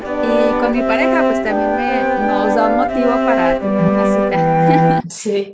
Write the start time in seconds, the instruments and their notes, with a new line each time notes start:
0.00 cello B3, horn D4, violin G4, flute D5
0.73 cello C4, horn C4, flute E5
1.46 cello B3, horn D4, flute G5
1.86 horn C4
2.19 horn D4
2.55 flute F5
2.88 cello C4, horn C4, flute E5
3.60 cello G3, horn B3, flute D5
4.32 cello E3, flute G5